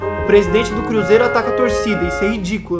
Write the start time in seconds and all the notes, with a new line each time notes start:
0.00 G#3 D#4 G#4 C5
0.23 F#3
0.46 F3 F4
0.70 D#3 F#4
0.94 C#3 G#4 C#5 F5
1.40 G#3 C5 D#5
1.87 C#4 C#5 F5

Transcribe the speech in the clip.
o, presidente do Cruzeiro ataca a torcida, isso é ridículo.